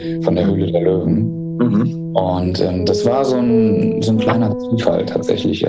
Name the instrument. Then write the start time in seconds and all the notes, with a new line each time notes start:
tuba
0.00 E3
2.43 F#3
2.76 G#3
3.46 A3
4.15 B3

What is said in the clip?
von der Höhle der Löwen. Mhm. Und ähm, das war so ein, so ein kleiner Zufall tatsächlich.